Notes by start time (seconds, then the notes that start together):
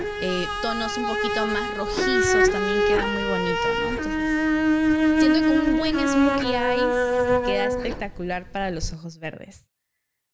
0.00 G#4
2.00 F#4
2.48 G#4
3.00 A#4
3.97 D#4
5.93 C#4
6.42 B3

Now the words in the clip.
eh, tonos un poquito más rojizos también queda muy bonito, ¿no? Entonces, siento que un buen smokey eyes queda espectacular para los ojos verdes.